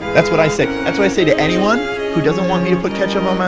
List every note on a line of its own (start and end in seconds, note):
0.00 0.59 G#3
0.00 0.57 G#4
0.00 0.57 B4
0.00 0.57 F5
0.58 1.16 A#3
0.58 1.15 C#4
0.58 1.16 A#4
0.58 1.15 F#5
1.15 1.73 C4
1.15 1.70 D#4
1.15 2.86 G#4
1.15 1.73 D#5
1.70 3.42 C#4
1.70 2.26 C#4
1.70 1.98 F5
1.98 2.26 D#5
2.26 2.82 F3
2.26 2.84 C#5
2.82 3.40 G3
2.82 3.43 A#4
2.82 3.44 D#5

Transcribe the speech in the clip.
That's what I say. That's what I say to anyone who doesn't want me to put ketchup on my